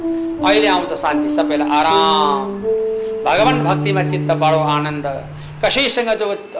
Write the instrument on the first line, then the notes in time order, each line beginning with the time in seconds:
tuba
0.00 E4
0.38 D4
0.75 C#4
1.09 D4
1.89 G3
2.61 A3
3.37 D3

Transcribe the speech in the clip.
अहिले आउँछ शान्ति सबैलाई आराम। भगवान् भक्तिमा चित्त बडो आनन्द। कसैसँग जो